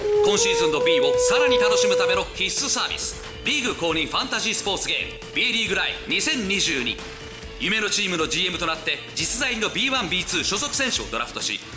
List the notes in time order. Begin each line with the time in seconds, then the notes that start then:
0.00 G#4
0.37 A#4
0.76 B4
2.26 A4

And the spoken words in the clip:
今シーズンの B をさらに楽しむための必須サービスリーグ公認ファンタジースポーツゲーム B リーグライブ2022 夢のチームの GM となって実在の B1B2 所属選手をドラフトし